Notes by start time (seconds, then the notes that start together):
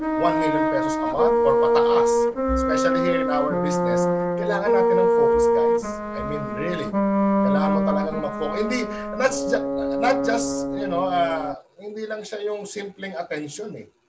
0.00 D#4
1.16 A#3
2.34 C4
3.49 F3
4.64 A#3
5.82 G#3
6.91 G3
8.10 G#3
9.25 C#3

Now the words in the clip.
1 million pesos a month or pataas, especially here in our business, kailangan natin ng focus, guys. I mean, really. Kailangan mo talagang mag-focus. Hindi, not, just, not just, you know, uh, hindi lang siya yung simpleng attention eh.